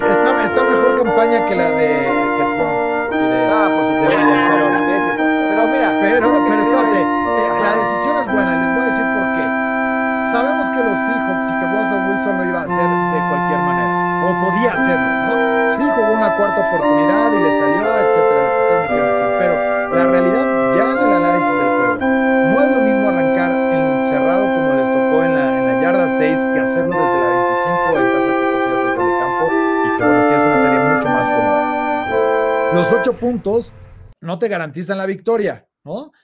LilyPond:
<<
  \new Staff \with { instrumentName = "trumpet" } { \time 4/4 \tempo 4 = 58 ais'4 f''2 g''4 | gis''4 g''4 ais''2 | g''1~ | g''16 a''2 g''4 a''8.~ |
a''16 ais''4 f''2 e''8.~ | e''16 f''4 g''2~ g''8.~ | g''2 a''4 g''4 | a''4 f''4 g''2 | }
  \new Staff \with { instrumentName = "horn" } { \time 4/4 f'4 ais'2.~ | ais'2. d''4 | c''1~ | c''2~ c''8. ais'8 e''8.~ |
e''16 d''4 c''4 d''4 c''8.~ | c''8. b'8 c''2~ c''8.~ | c''1~ | c''4 d''2 c''4 | }
  \new Staff \with { instrumentName = "trombone" } { \time 4/4 d'8 c'8 d'8 dis'8 f'8 d'8 dis'4 | f'4 dis'4 f'2 | e'1~ | e'16 f'2 e'4.~ e'16~ |
e'16 f'8 g'8 a'4 g'4.~ g'16~ | g'16 f'4 e'2~ e'8.~ | e'2 f'4 g'4 | f'8 g'8 a'4 d'4 e'4 | }
  \new Staff \with { instrumentName = "tuba" } { \time 4/4 ais8 a8 ais8 c'8 d'8 ais8 dis'4 | d'4 dis'4 d'4 ais4 | c'1~ | c'16 f2 c'4 cis'8.~ |
cis'16 d'4 a4 b4 c'8.~ | c'16 d'4 c'2~ c'8.~ | c'2 f'4 e'4 | f'8 e'8 d'8 c'8 b4 a4 | }
>>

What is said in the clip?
Está, está en mejor campaña que la de que Trump. Y de, ah, por supuesto, pero, veces. pero mira, pero, pero espérate, eh, la decisión es buena y les voy a decir por qué. Sabemos que los Seahawks y que Russell Wilson lo iba a hacer de cualquier manera o podía hacerlo, ¿no? Sí, jugó una cuarta oportunidad y le salió, etcétera, lo que ustedes me quieran decir, pero la realidad ya en el análisis del juego, no es lo mismo arrancar encerrado como les tocó en la, en la yarda 6 que hacerlo desde la 25 en caso de que consigas el gol de campo y que, bueno, tienes una serie mucho más cómoda. Los ocho puntos no te garantizan la victoria, ¿no?